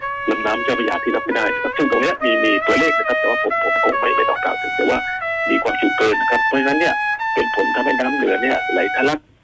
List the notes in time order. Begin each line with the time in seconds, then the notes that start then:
0.00 C#5
1.30 B4
1.73 C#5
2.20 D#5
2.61 E5
3.04 D#5
3.49 E5
3.92 C#5
4.35 F#5
5.21 E5
5.66 F#5
6.11 A5
6.53 G#5
7.18 A5
8.03 G#5
8.26 F#5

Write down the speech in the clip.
ลำน้ำเจ้าพระยาที่รับไม่ได้นะครับซึ่งตรงนี้มีมีตัวเลขนะครับ แต่ว่าผมผมคงไม่ไม่ต้องกล่าวถึงแต่ว่ามีความจุเกินนะครับเพราะฉะนั้นเนี่ยเป็นผลทำให้น้ำเหนือเนี่ยไหลทะลัก